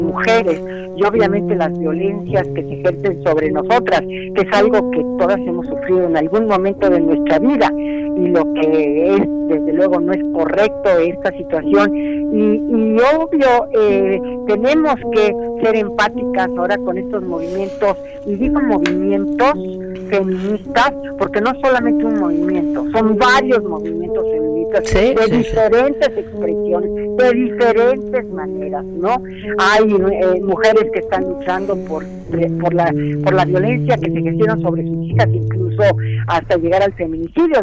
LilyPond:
\new Staff \with { instrumentName = "tuba" } { \time 4/4 \tempo 4 = 53 fis4 f4 cis4 fis4 | b4 cis'4 d'2~ | d'4~ d'16 cis'4 d'4 cis'8.~ | cis'16 b4 ais4 b4 cis'8.~ |
cis'16 d'4 fis4 cis'4 d'8.~ | d'16 gis4 a2 gis8.~ | gis4 fis4 gis4 a8 cis'8 | fis8 e8 d4 e4 a,4 | }